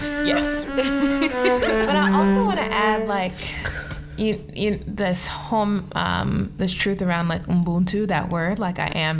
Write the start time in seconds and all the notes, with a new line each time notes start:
0.00 D4
0.67 C#4
1.31 B3
1.61 A3
1.88 G3
2.58 A3
3.19 D3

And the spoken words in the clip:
Yes. but I also want to add like you, you this home um this truth around like ubuntu that word like I am